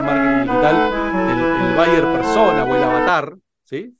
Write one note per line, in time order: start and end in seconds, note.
0.00 0.46 C#4
0.00 0.46 G#4
0.00 0.44 E5
0.07 0.45 C#4
0.45 0.69 B3
0.45 0.89 D#4
0.45 1.12 B4
0.45 0.89 F#5
0.69 0.89 A3
0.89 1.11 G#3
0.89 2.65 E4
0.89 2.00 G#5
1.12 1.33 F#3
1.12 1.36 A4
1.36 1.58 E3
1.36 2.20 B4
1.58 1.79 F#3
1.79 2.21 E3
2.01 3.10 F#5
2.20 2.65 A3
2.20 2.64 C5
2.65 3.10 B3
2.65 3.09 D#4
2.65 2.87 B4
2.88 3.10 A4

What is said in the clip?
marketing digital el, el buyer persona o el avatar, ¿sí?